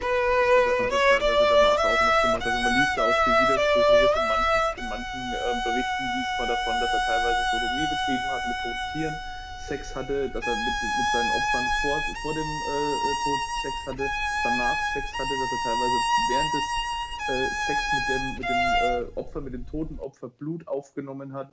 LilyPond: \new Staff \with { instrumentName = "violin" } { \time 4/4 \tempo 4 = 101 b'4. cis''8 d''4 e''4 | fis''4 e''4 d''4 e''4 | fis''1~ | fis''1~ |
fis''4. gis''2~ gis''8~ | gis''8 ais''2. gis''8~ | gis''4. ais''2~ ais''8~ | ais''4 gis''2 f''4 | }